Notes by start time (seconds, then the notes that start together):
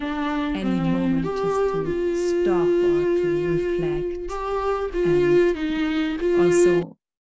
0.00 D4
0.61 C4
1.23 G4
1.85 F4
4.28 G4
4.93 F4
5.54 D#4
6.20 F4